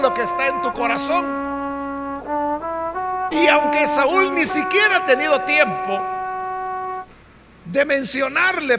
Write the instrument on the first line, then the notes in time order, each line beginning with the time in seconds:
trombone
0.00 F4
0.76 C#4
2.25 D4
2.60 E4
2.94 F#4
3.33 D4
4.08 C#4
4.48 F#4